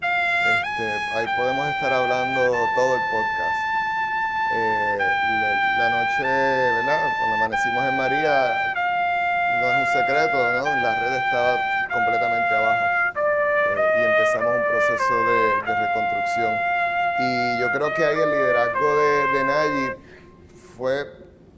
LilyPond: \new Staff \with { instrumentName = "trumpet" } { \time 4/4 \tempo 4 = 96 f''4 gis''4 g''2 | a''1 | g''2 a''2 | g''2 f''2~ |
f''4 g''2 f''4~ | f''4 d''4 dis''4 d''4 | c''4 f''2.~ | f''8 dis''8 d''4 c''2 | }